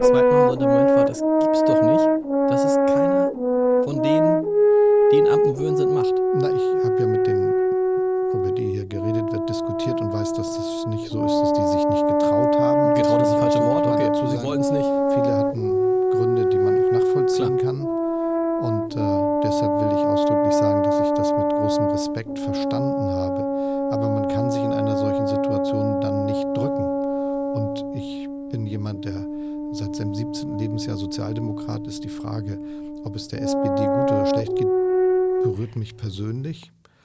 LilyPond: \new Staff \with { instrumentName = "horn" } { \time 4/4 \tempo 4 = 54 b8 cis'8 dis'4 cis'4 b8 dis'8 | gis'4 fis'2. | e'2 d'2~ | d'4 cis'4 fis'2 |
e'4 d'2. | cis'1~ | cis'2 d'2~ | d'2 cis'4 fis'4 | }